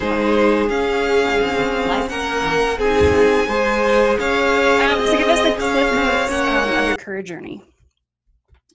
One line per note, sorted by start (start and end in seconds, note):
0.00 0.69 G#3
0.00 0.69 D#4
0.00 2.07 G#4
0.00 0.69 C5
0.69 1.38 C#4
0.69 2.78 C#4
0.69 2.08 F5
1.41 2.10 C4
2.08 2.78 A#3
2.08 2.78 A#4
2.08 2.78 F#5
2.78 3.47 C4
2.78 3.49 D#4
2.78 3.48 G#4
2.78 4.18 G#5
3.47 4.17 G#3
3.47 6.27 G#4
3.47 4.18 C5
4.18 4.88 C#4
4.18 4.89 C#5
4.18 4.87 F5
4.87 5.57 C4
4.87 5.56 D#5
4.87 5.59 D#5
5.57 5.92 C#4
5.57 6.96 C#5
5.57 6.29 F5
5.95 6.28 C4
6.27 6.96 A#3
6.27 6.62 C#4
6.27 6.96 F#5
6.65 6.96 D#4